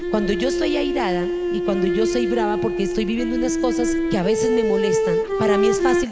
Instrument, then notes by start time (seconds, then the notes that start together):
viola
0.00 F4
3.17 E4
4.21 A4
5.27 G4
5.79 F4